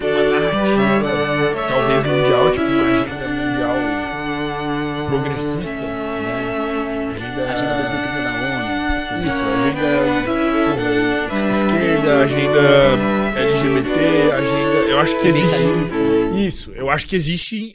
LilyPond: <<
  \new Staff \with { instrumentName = "violin" } { \time 4/4 \tempo 4 = 117 d''4. e''8 fis''4 e''4 | d''4 e''4 fis''2~ | fis''2. e''4~ | e''2 fis''2~ |
fis''2. g''8 fis''8 | e''4 fis''4 e''2 | d''4 e''2 d''4 | cis''4 b'2 a'4 | }
  \new Staff \with { instrumentName = "violin" } { \time 4/4 a'4 b'8 cis''8 d''4 cis''4 | b'4 a'2.~ | a'1~ | a'1~ |
a'2 cis''4 b'4~ | b'8 a'4. b'4 a'8 g'8 | fis'4 b'4 a'8 g'8 fis'8 gis'8 | a'2 gis'4 e'4 | }
  \new Staff \with { instrumentName = "viola" } { \time 4/4 fis'4 g'4 a'4. g'8 | fis'4 e'4 d'2~ | d'2. cis'4~ | cis'2 d'2~ |
d'2 cis'4 d'4 | e'4 d'2 cis'4 | d'2 cis'4 d'4 | e'2~ e'8 d'8 cis'4 | }
  \new Staff \with { instrumentName = "cello" } { \time 4/4 d'4 g4 d4 a4 | b4 cis'4 d'2 | d2. a4~ | a2 d'2~ |
d'2 ais4 b4 | cis'4 d'4 g4 a4 | d4 g4 a4 b4 | cis'8 d'8 e'4 e4 a,4 | }
>>